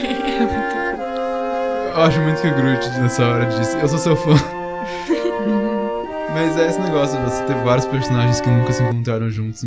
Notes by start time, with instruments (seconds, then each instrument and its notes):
0.00 bassoon C#4, cello G4, horn A#4, flute G5
0.49 cello F4
0.93 bassoon C4, cello G#4, horn C5, flute F5
1.92 bassoon A#3, cello F4, horn C#5, flute G5
2.91 bassoon C4, cello E4, horn C5
3.85 cello F4, flute A5
4.13 bassoon F3
5.07 bassoon A#3, horn D5, flute A#5
6.04 bassoon D#4, cello G4, horn D#5
6.53 bassoon D4
7.00 bassoon C4, flute A5
7.96 bassoon D4, cello F#4, horn D5
8.46 horn C5